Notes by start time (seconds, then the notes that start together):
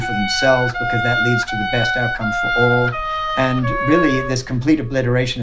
0.00 F#5
0.73 F5
1.47 F#5
2.19 F5
2.91 D#5
3.61 C#5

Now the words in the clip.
for themselves because that leads to the best outcome for all. And really, this complete obliteration